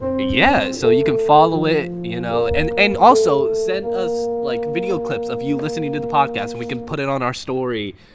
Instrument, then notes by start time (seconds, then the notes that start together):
tuba
0.00 C4
0.80 A3
1.51 F3
2.30 A#3
3.08 A3
3.82 A#3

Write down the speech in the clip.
yeah, so you can follow it, you know, and and also send us like video clips of you listening to the podcast, and we can put it on our story.